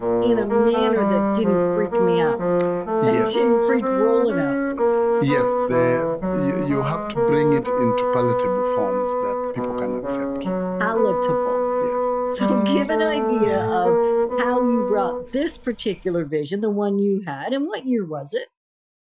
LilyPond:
\new Staff \with { instrumentName = "bassoon" } { \time 4/4 \tempo 4 = 126 ais,4 ais8 a8 g4 f4 | ais4 f4 a4 ais4 | c'4 cis'4 ais4 b4 | e4 fis4 gis4 ais4 |
b1 | b,4 cis4 fis4 b4~ | b2 g4 a4~ | a4 ais4 b2 | }